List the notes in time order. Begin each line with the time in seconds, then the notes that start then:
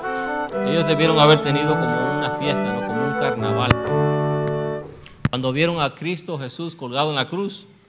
0.00 C4 F#4 A4 F#5
0.26 D4
0.50 G3 B3 B4 E5
0.76 E4
0.96 A3 C#4 A4
1.42 D3 D4 F#5
1.69 E3
1.95 F#3
2.41 G3 B4 E5
2.65 F#5
2.80 G5
2.88 A3 A4 F#5
3.12 B3
3.37 A2 C#4 G4 E5
3.62 F#4 D5
3.86 D3 A3